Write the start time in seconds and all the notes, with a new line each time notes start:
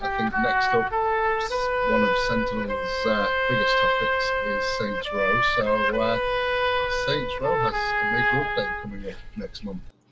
0.00 G4
0.31 F#4
0.90 A4
1.50 B4
2.68 C5
5.04 D5
5.65 C5
5.92 B4
7.43 A4
7.71 G#4